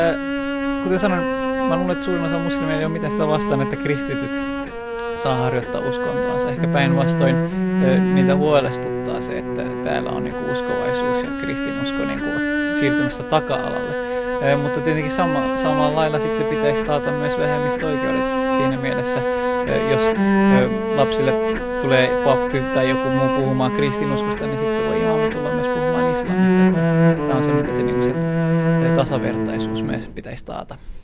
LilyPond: \new Staff \with { instrumentName = "cello" } { \time 4/4 \tempo 4 = 64 cis'4 c'4 cis'4 gis4 | cis'4 ais4 b4 e4 | fis4 b,2 b4 | cis'4 d'4 b2 |
c'4 a4 b4 c'4 | b4 a8 g8 a4 b4 | c'4 gis4 a4 b4 | fis8 e8 d8 b,8 e4 a,4 | }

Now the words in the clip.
kuten sanoin, mä luulen, että suurin osa muslimeja ei ole mitään sitä vastaan, että kristityt saa harjoittaa uskontoansa. Ehkä päinvastoin niitä huolestuttaa se, että täällä on niin kuin uskovaisuus ja kristinusko niin kuin siirtymässä taka-alalle. Mutta tietenkin sama, samalla lailla sitten pitäisi taata myös vähemmistöoikeudet sit siinä mielessä, jos lapsille tulee pappi tai joku muu puhumaan kristinuskosta, niin sitten voi imaami tulla myös puhumaan islamista. Että tämä on se, mitä se, niin kuin se tasavertaisuus myös pitäisi taata.